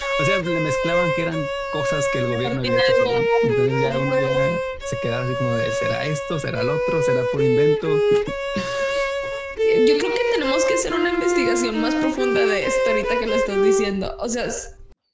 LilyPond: \new Staff \with { instrumentName = "violin" } { \time 4/4 \tempo 4 = 138 cis''4 c''2 cis''4~ | cis''2 c''4 ais'4 | gis'8 ais'8 c''2 cis''4~ | cis''2. b'4~ |
b'4 a'4 gis'4 cis''4~ | cis''2 a'4 ais'4 | c''4 f'2 dis'4 | g'4 c''4 b'8 c''8 g'4 | }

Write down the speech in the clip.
O sea, le mezclaban que eran cosas que el gobierno había hecho. Entonces ya uno ya se quedaba así como de, ¿será esto? ¿Será el otro? ¿Será por invento? Yo creo que tenemos que hacer una investigación más profunda de esto ahorita que lo estás diciendo. O sea,